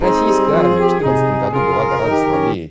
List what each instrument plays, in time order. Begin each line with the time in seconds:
0.00 tuba G#3, trombone C4, saxophone D#4, violin G#4
0.25 tuba G3
0.52 tuba F3, saxophone F4
0.76 saxophone G4
1.02 tuba C3, trombone D#4, saxophone G#4
1.51 tuba C#3, trombone F4, violin A#4
2.02 tuba D#3, trombone D#4, saxophone G4
2.31 trombone C#4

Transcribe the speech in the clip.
российская армия в 2014 году была гораздо слабее,